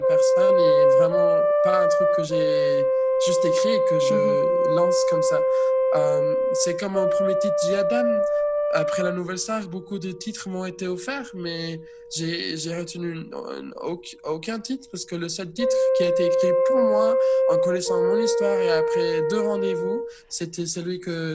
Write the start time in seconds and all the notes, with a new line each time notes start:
0.00 C5
1.10 D5
2.29 C5
6.93 D5
9.20 A#4
15.58 C5
17.85 A#4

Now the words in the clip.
personne et vraiment pas un truc que j'ai juste écrit et que je mm-hmm. lance comme ça. Euh, c'est comme mon premier titre, Jadam après la nouvelle star, beaucoup de titres m'ont été offerts, mais j'ai, j'ai retenu aucun titre parce que le seul titre qui a été écrit pour moi, en connaissant mon histoire et après deux rendez-vous, c'était celui que